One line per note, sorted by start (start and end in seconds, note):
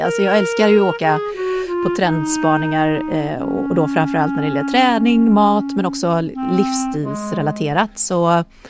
0.00 1.00 A#4
1.01 1.34 G#4
1.34 1.65 F#4
1.65 1.98 F4
2.01 3.34 D#4
3.34 6.32 C#4
6.32 6.99 C4
7.00 7.66 G#3